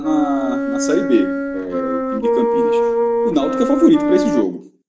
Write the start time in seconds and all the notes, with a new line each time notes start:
0.00 C#4
1.70 C4
2.21 A#3
3.38 C4
3.91 D4